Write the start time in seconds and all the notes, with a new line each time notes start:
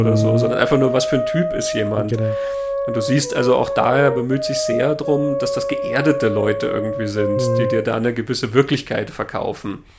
0.00 D#5
2.13 C#5
3.21 B4
3.56 C#5
3.90 A#4
4.29 D#5
5.00 C#5
7.14 C5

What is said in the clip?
oder so, mhm. sondern einfach nur, was für ein Typ ist jemand. Genau. Und du siehst also auch daher bemüht sich sehr darum, dass das geerdete Leute irgendwie sind, mhm. die dir da eine gewisse Wirklichkeit verkaufen.